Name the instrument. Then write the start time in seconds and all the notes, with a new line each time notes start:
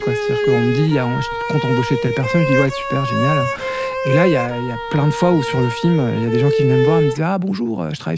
violin
0.00 G#4
0.89 A#4
2.22 C5
2.68 C#5
3.58 C5
4.48 A#4
6.26 A4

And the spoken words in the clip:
C'est-à-dire qu'on me dit, je compte embaucher telle personne, je dis, ouais, super, génial. Et là, il y a, y a plein de fois où sur le film, il y a des gens qui venaient me voir et me disaient, ah bonjour, je travaille